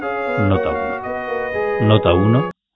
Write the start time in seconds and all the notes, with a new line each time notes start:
0.00 C#4 G#4 C#5 F5
0.26 B3
0.51 A#3 F#4 F#5
0.74 F5
1.02 B3 B4 D#5
1.28 A#3
1.53 G#3 G#4
1.78 F#3
2.04 F3 C#5